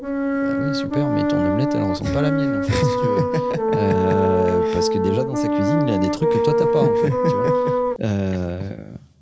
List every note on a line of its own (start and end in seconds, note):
0.00 0.88 C#4
0.89 1.99 D4
2.03 2.69 C#4
2.69 3.55 B3
3.55 5.30 A3
5.30 6.18 D4
6.20 7.08 A#3
7.08 7.96 B3